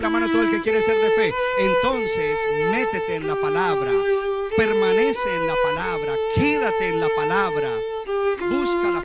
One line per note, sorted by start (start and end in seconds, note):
0.01 0.65 E4
0.65 1.29 A4
1.29 1.91 B4
1.91 3.20 A4
3.22 4.50 G4
4.50 5.14 A4
5.14 5.79 B4
5.82 8.05 A4
8.05 8.38 G4
8.40 9.04 F4